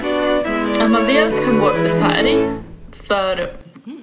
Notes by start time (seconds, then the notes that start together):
0.00 B3 D4 F#4 D5
0.43 G#3 B3 E4 E5
0.67 D5
0.87 A3 C#5
1.28 D3 F#4 B4
1.72 E3 G#3 E4
1.96 D4
2.16 A2 E3 C#4 A4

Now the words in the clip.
att man dels kan gå efter färg för